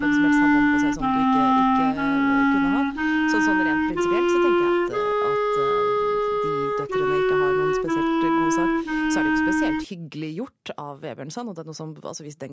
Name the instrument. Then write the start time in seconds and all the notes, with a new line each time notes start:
clarinet
0.00 D4
0.99 C4
1.94 C#4
2.95 D#4
3.93 F4
4.90 G#4
6.89 F#4
7.85 E4
8.84 D#4